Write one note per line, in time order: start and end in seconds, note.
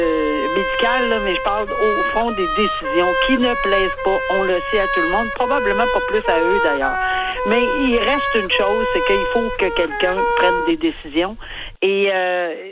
0.00 1.66 C5
1.66 2.22 C#5
2.26 2.83 D#5
2.83 3.39 C5
3.39 3.96 C#5
3.96 4.52 C5
4.52 5.36 C#5
5.38 6.23 B4
6.23 6.80 A#4
6.80 7.35 F#4
7.35 7.90 B4
7.90 8.47 C#5
8.50 9.58 B4
9.58 9.87 A#4
9.89 10.15 G#4
10.15 10.72 A#4